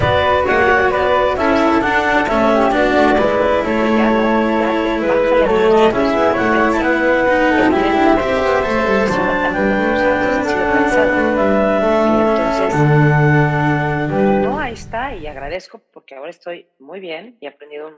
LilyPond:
<<
  \new Staff \with { instrumentName = "clarinet" } { \time 4/4 \tempo 4 = 132 d''4 fis''4 d''4 e''4 | fis''4 e''4 d''2 | cis''2. b'4 | cis''8 dis''8 e''4 fis''8. a''16 fis''4~ |
fis''4 e''2. | a''4 g''2 fis''4~ | fis''4 e''2. | fis''2. b'4 | }
  \new Staff \with { instrumentName = "flute" } { \time 4/4 b'4 cis''4 b'4 a'4~ | a'4. g'8 fis'4 b'4 | a'2. b'4 | a'4 gis'4 cis''4 b'4~ |
b'8 a'8 g'4 c''2~ | c''4 b'2 a'4 | b'2 a'2~ | a'2. g'4 | }
  \new Staff \with { instrumentName = "cello" } { \time 4/4 fis'2. e'4 | d'4 cis'4 d'4 e'4~ | e'1 | a4 e'2. |
dis'4 e'4 g'4 a'4 | d'1~ | d'2. cis'4 | d'1 | }
  \new Staff \with { instrumentName = "double bass" } { \time 4/4 b4 ais4 b4 cis'4 | d'4 a4 b8 a8 gis4 | a2. gis4 | fis4 cis'8 b8 a4 b4~ |
b8. c'16 gis8 d'8 c'8 b8 a8 g8 | fis4 g8 a8 b8 c'8 d'8 cis'8 | b8 a8 g4 a2 | d2. g4 | }
>>